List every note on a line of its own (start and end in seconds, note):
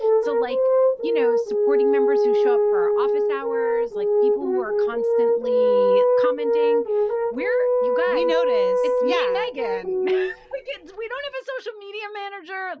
0.00 0.22 A4
0.22 0.47 A#4
0.48 0.97 C5
0.99 1.46 A#4
1.46 3.41 G#4
3.41 3.90 A#4
3.91 4.40 G#4
4.40 4.65 F#4
4.66 4.90 G#4
4.92 5.41 A#4
5.41 6.37 B4
6.37 6.85 A#4
6.85 7.09 G#4
7.09 7.33 A#4
7.36 9.57 B4
9.57 9.81 A#4
9.83 10.32 F#4